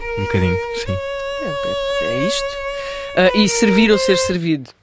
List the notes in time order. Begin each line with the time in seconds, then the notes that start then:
0.00 A#4
0.85 C#5
3.24 B4
3.45 A#4
3.90 C5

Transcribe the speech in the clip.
Um bocadinho, sim. É, é, é isto. Uh, e servir ou ser servido?